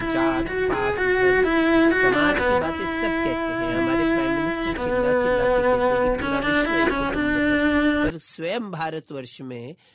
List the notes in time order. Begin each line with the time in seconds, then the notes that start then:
0.00 E4
0.47 F#4
0.73 G#4
0.97 F#4
1.44 E4
1.91 F#4
2.13 D4
2.38 B3
2.61 E4
4.76 B3
6.21 C#4
6.42 D4
6.65 E4
6.89 C#4
7.14 D4